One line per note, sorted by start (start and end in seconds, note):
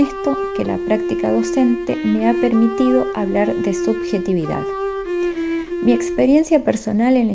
0.00 0.63 G4
0.65 1.88 F4
1.88 2.19 D#4
2.20 2.52 F4
2.52 3.15 G4
3.15 4.41 F4
4.43 5.05 G4
5.05 5.35 F4
5.35 5.66 E4
5.67 6.30 F4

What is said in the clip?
esto que la práctica docente me ha permitido hablar de subjetividad. Mi experiencia personal en la